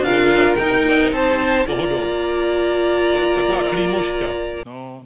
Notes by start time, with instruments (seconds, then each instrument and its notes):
0.00 cello D4, viola F4, violin A#4 F5
0.54 cello D#4, viola D#4, violin G5
1.11 cello C4, violin C5 A5
1.66 cello A#3, viola F4, violin D5 A#5